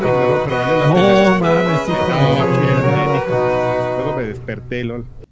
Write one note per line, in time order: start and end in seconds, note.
0.00 0.50 B2
0.00 0.49 D#4
0.00 0.47 F#4
0.00 0.47 B4
0.48 0.93 B3
0.48 1.41 F#4
0.48 0.95 B4
0.48 0.94 D#5
0.93 1.40 A#3
0.93 1.42 C#5
0.93 1.41 F#5
1.41 1.89 G#3
1.41 1.64 B3
1.41 2.80 B4
1.41 1.86 E5
1.66 1.88 C#4
1.86 2.35 F#3
1.86 2.11 D#4
1.86 2.33 D#5
2.12 2.36 B3
2.35 2.82 F3
2.35 2.82 G#4
2.35 3.05 C#5
2.80 3.30 F#3
2.80 3.29 F#4
2.80 3.27 A#4
3.07 4.24 B4
3.28 4.23 B2
3.28 4.24 D#4
3.28 4.21 F#4